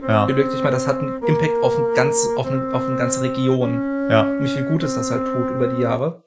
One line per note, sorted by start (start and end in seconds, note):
0.00 1.20 C4
1.21 2.41 A#3
2.42 3.58 C4
3.58 4.78 C#4
4.78 5.98 C4